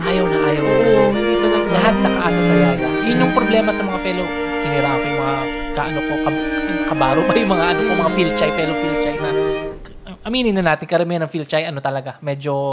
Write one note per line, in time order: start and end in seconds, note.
0.00 0.28 D#4
0.00 1.12 D#4
0.00 0.57 G4
0.00 0.57 A#4
0.29 0.55 D4
0.55 1.10 C4
0.55 1.12 A4
0.55 1.11 C5
1.10 1.37 A#3
1.10 1.68 F4
1.10 2.21 A#4
1.10 1.67 D5
1.37 1.65 G#3
1.67 2.23 G3
1.67 1.95 A#3
1.67 2.23 D#5
1.95 2.23 C4
2.21 2.76 F3
2.21 2.75 D4
2.21 2.77 G#4
2.21 2.77 F5
2.75 3.03 D#3
2.75 3.86 D#4
2.75 3.06 G4
2.75 3.88 G5
3.06 3.31 F3
3.06 3.34 G#4
3.31 3.59 G3
3.31 6.96 A#4
3.62 3.90 G#3
3.88 5.82 A#3
3.88 5.83 D4
3.88 5.83 F5
5.82 6.37 D#4
5.82 8.60 D#4
5.82 6.94 G5
6.40 6.95 D4
6.94 7.50 C4
6.94 7.51 C5
6.94 7.49 G#5
7.50 8.05 A#3
7.50 8.06 G4
7.50 8.06 G5
8.06 8.61 G#3
8.06 8.61 C5
8.06 9.17 F5
8.61 9.15 A#3
8.61 9.16 D4
8.61 9.72 A#4
9.15 9.70 D#3
9.15 9.73 G4
9.15 9.74 D#5